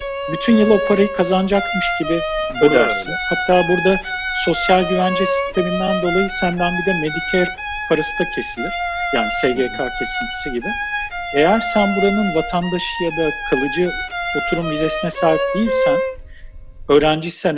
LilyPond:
\new Staff \with { instrumentName = "violin" } { \time 4/4 \tempo 4 = 119 cis''2. f''4 | dis''4 f''4 fis''4 gis''4 | fis''4 f''8 dis''8 cis''4 dis''4 | f''8 fis''8 gis''4 fis''4 gis''4~ |
gis''4 f''2 fis''4~ | fis''4 gis''4 f''2~ | f''4 ais''4 gis''4. fis''8 | f''4 dis''4 cis''4 c''4 | }